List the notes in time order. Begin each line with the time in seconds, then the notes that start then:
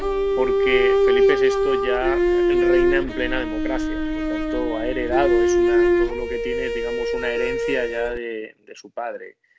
0.00 G4
2.02 F4
3.08 D#4
5.11 F4
6.09 A#4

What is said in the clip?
porque Felipe VI ya reina en plena democracia, por tanto ha heredado, es una, todo lo que tiene es, digamos, una herencia ya de, su padre.